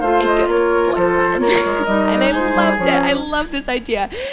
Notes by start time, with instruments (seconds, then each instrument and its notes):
0.00 bassoon A3, clarinet F4, oboe C5, flute F5
0.25 flute D#5
0.47 bassoon A#3, oboe A#4, flute C#5
0.94 bassoon F3, oboe A4, flute C5
1.39 bassoon A#3, oboe A#4, flute C#5
1.65 bassoon G#3
1.84 bassoon G3, clarinet D#4, flute D#5
2.30 bassoon G#3, oboe G#4, flute C5
2.54 bassoon G3
2.77 bassoon F3, clarinet C#4, flute C#5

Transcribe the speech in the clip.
a good boyfriend. and I loved it. I love this idea.